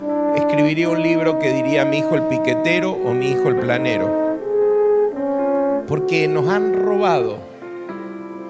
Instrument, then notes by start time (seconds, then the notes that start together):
horn
0.00 D4
0.72 D#4
2.91 F#4
3.66 D#4
4.40 G#4
5.11 C#4
5.87 F#4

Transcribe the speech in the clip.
escribiría un libro que diría mi hijo el piquetero o mi hijo el planero. Porque nos han robado